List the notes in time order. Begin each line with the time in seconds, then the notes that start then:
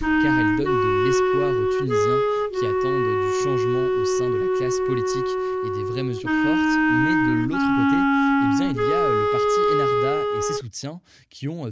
0.01 D#4
0.62 F#4
1.87 G#4
2.49 F#4
6.23 D#4
7.49 C#4
8.74 G#4